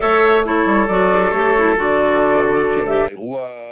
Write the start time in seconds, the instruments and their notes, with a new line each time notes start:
0.00 bassoon A3, clarinet A4, oboe C#5, flute E5
0.44 clarinet E4, oboe A4, flute C#5
0.65 bassoon G3
0.87 bassoon F#3, clarinet F#4, flute D5
1.31 bassoon A3, clarinet G4, flute C#5
1.56 clarinet E4
1.76 bassoon D3, clarinet F#4, flute D5
2.86 clarinet G4, flute E5